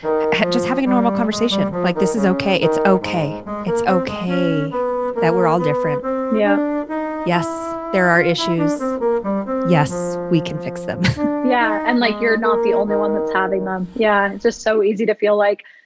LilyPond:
\new Staff \with { instrumentName = "bassoon" } { \time 4/4 \tempo 4 = 140 dis4 f4 g4 gis8 g8 | f8 dis8 cis4 dis4 gis,4 | gis8 ais8 c'8 gis8 cis'4 b4 | ais4 b4 c'4 d'4 |
dis'4 e'2 f'8 e'8 | d'8 c'8 ais8 g8 c'4 f4~ | f2 d'4 dis'4 | gis4 ais4 dis2 | }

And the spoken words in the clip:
ha- just having a normal conversation. Like this is okay. It's okay. It's okay that we're all different. Yeah yes there are issues. Yes we can fix them. Yeah and like you're not the only one that's having them. Yeah it's just so easy to feel like